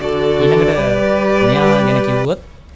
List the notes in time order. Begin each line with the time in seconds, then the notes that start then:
0.00 D3 F#4 A4 D5
0.73 G3 G4 B4